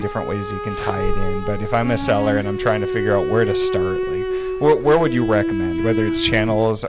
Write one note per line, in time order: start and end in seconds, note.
0.00 1.82 G#4
1.82 2.42 C#4
2.42 4.84 F#4
4.84 6.66 E4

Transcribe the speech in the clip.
different ways you can tie it in, but if I'm a seller and I'm trying to figure out where to start, like where, where would you recommend, whether it's channels